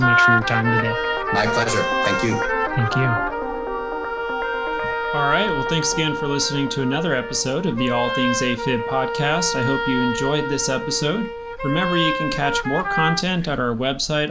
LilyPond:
\new Staff \with { instrumentName = "oboe" } { \time 4/4 \tempo 4 = 145 f'4 g'8 a'8 ais'4 a'8 ais'8 | c''4. ais'8 a'8 g'8 f'4 | ais'1~ | ais'1~ |
ais'2~ ais'8. c''4~ c''16~ | c''8. ais'2.~ ais'16~ | ais'1 | c''2 ais'8 gis'8 g'4 | }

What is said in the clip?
much for your time today. My pleasure. Thank you. Thank you. All right. Well, thanks again for listening to another episode of the All Things AFib podcast. I hope you enjoyed this episode. Remember, you can catch more content at our website,